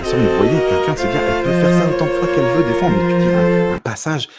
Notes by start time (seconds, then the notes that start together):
0.00 C4 F#4 A4 D#5
0.49 A#3 A#4
0.96 A3 F4 C5 F5
1.44 F3 D#5
1.88 A#3 C#5
2.39 A#4
2.80 F3
2.88 C5
3.31 A4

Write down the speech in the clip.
et sœurs, mais vous voyez, quelqu'un se dire, elle peut faire ça autant de fois qu'elle veut. Des fois, on étudie un, passage,